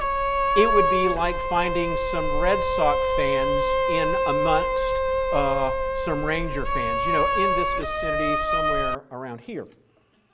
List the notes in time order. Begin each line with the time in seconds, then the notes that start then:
0.00 C#5
1.17 C5
6.65 C#5
7.82 D#5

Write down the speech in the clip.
it would be like finding some Red Sox fans in amongst uh, some Ranger fans, you know, in this vicinity somewhere around here.